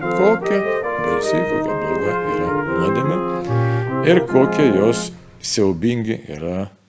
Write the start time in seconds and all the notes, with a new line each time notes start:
0.00 F3 C4 A4 F5
0.39 G3 G4 A#4 D#5
0.63 A3 C5
0.82 A#3 F4 A#4 D5
1.05 G#3
1.21 G3 D#4 D#5
1.46 D#3
1.64 G#3 G#4 C5
1.84 G3
2.03 F3 F4
2.24 D#3
2.46 D3 A#4
2.65 E3 C4 G4
2.88 C5
3.03 F3 F4 G#4
3.44 A#2 C#4 G4
3.87 C3 C4 E4
4.07 A#3
4.27 F3 G#3 C4 F4